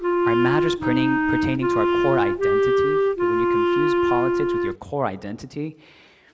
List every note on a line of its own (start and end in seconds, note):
0.00 0.78 F4
0.78 1.56 D#4
1.59 2.38 F4
2.38 3.15 G4
3.15 4.73 F4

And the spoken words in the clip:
are matters pertaining, pertaining to our core identity, okay, when you confuse politics with your core identity,